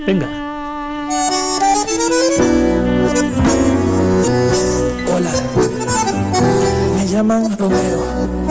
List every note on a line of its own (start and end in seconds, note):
0.00 1.87 D4
1.89 2.83 E4
2.85 3.31 D4
3.31 3.77 C4
3.77 6.58 B3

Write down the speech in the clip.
Venga. Hola, me llaman Romeo.